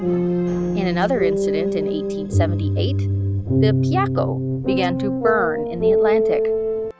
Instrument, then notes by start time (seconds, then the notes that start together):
tuba
0.00 F3
1.14 G3
2.31 G2
3.48 C3
4.65 C4
5.20 A#3
5.79 A3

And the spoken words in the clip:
In another incident in 1878, the Piako began to burn in the Atlantic.